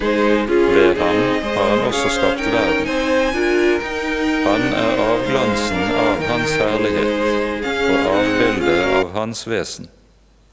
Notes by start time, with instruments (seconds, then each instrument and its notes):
0.00 cello G#3, viola D#4, violin G#4 C5
0.47 cello C#4, violin F4 G#4, viola F4
0.93 cello C4, viola D#4, violin G#4 D#5
1.41 cello G#3, viola G#4, violin C5
1.90 cello C#4, violin C#5 F5
2.13 violin C5
2.37 viola D#4, violin A#4 G5
2.84 cello C4, violin C5 G#5
3.32 cello D4, viola F4, violin A#4
3.79 viola D#4, cello D#4, violin G5
4.51 cello D4
4.74 cello C4, violin C5
4.98 cello A#3
5.25 cello G#3, violin F5
5.70 cello A#3, viola D4, violin A#4
6.18 cello D#3, viola D#4, violin G5
6.66 cello G#3, violin G#4 C5
7.62 viola C#4, cello C#4, violin F5
8.06 cello C4, viola D#4
8.12 violin F#5
8.57 cello C#4, viola F4, violin F5
8.81 viola F#4, violin A#4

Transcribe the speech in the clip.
Ved ham har Han også skapt verden. Han er avglansen av Hans herlighet og avbildet av Hans vesen